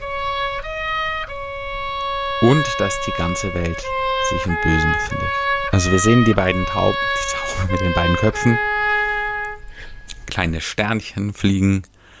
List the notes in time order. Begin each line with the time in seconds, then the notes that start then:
0.00 C#5
0.62 D#5
1.28 C#5
3.82 C5
4.48 G#4
5.10 C#5
5.71 D#5
6.37 C#5
7.68 C5
8.32 G#4